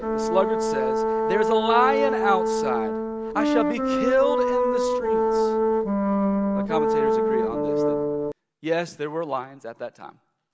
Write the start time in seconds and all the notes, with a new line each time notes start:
0.00 A3
3.33 D4
3.75 C4
4.17 B3
5.00 A3
5.84 G3
6.67 A3
7.50 D3